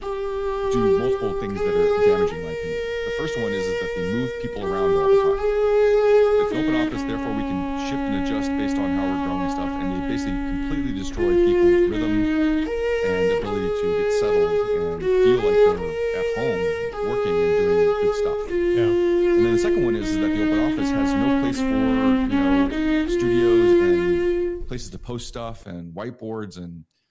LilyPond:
\new Staff \with { instrumentName = "viola" } { \time 4/4 \tempo 4 = 78 g'2 gis'4 ais'4~ | ais'2 g'4 gis'4~ | gis'8 dis'8 cis'2.~ | cis'2~ cis'8 f'4 dis'8~ |
dis'8 ais'4 gis'2 fis'8 | gis'8 ais'4. gis'2 | f'2 dis'4 cis'4 | c'4 cis'8 dis'8 f'2 | }